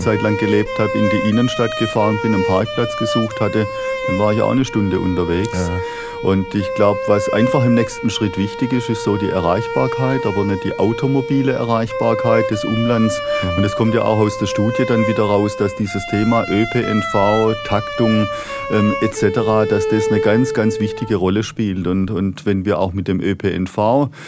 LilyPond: \new Staff \with { instrumentName = "violin" } { \time 4/4 \tempo 4 = 91 ais'4 c''4 dis''4 ais'4 | d''4 c''2 ais'4~ | ais'2 c''2 | ais'1~ |
ais'2 c''4 d''4~ | d''4 c''2. | f''4. e''4 d''4. | cis''4 a'2. | }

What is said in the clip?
Zeit lang gelebt habe, in die Innenstadt gefahren bin, einen Parkplatz gesucht hatte, dann war ich auch eine Stunde unterwegs. Ja. Und ich glaube, was einfach im nächsten Schritt wichtig ist, ist so die Erreichbarkeit, aber nicht die automobile Erreichbarkeit des Umlands. Mhm. Und es kommt ja auch aus der Studie dann wieder raus, dass dieses Thema ÖPNV, Taktung ähm, etc., dass das eine ganz, ganz wichtige Rolle spielt. Und, und wenn wir auch mit dem ÖPNV